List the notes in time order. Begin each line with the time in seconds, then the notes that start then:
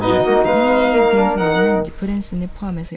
0.00 B3 D#4 F#4 D#5
0.25 A#3
0.44 G#3 B4 F5
0.91 A#3 A#4
1.16 D4
1.36 D#3 D#4 F#5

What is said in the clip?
그래서 이 비행선에는 이제 브랜슨을 포함해서